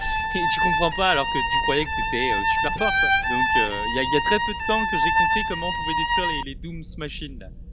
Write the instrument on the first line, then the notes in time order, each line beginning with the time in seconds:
violin
0.00 A5
0.91 A#5
1.85 A5
2.78 G5
3.23 A5
3.70 A#5
4.59 A5
5.51 A#5